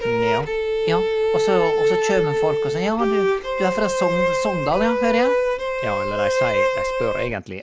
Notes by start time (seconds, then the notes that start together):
0.00 A#4
0.46 A4
2.98 G4
3.42 C5
4.73 B4
5.58 C5